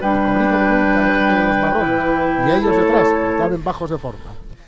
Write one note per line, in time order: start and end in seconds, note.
0.00 1.75 G3
0.00 1.76 D4
0.00 2.61 B4
0.00 2.62 G5
1.76 2.64 E3
1.76 3.50 E4
2.61 3.51 A3
2.61 3.48 A4
2.61 3.53 C#5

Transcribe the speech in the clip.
Y corrí como nunca delante de los marrones. Y ellos detrás, pero estaban bajos de forma.